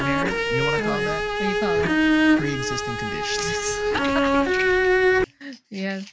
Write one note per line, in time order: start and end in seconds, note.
0.00 0.26 C#4
0.28 0.79 A#4
0.79 1.84 G#4
1.86 2.37 D#4
2.37 3.94 G#4
3.97 4.45 C#4
4.45 5.23 F#4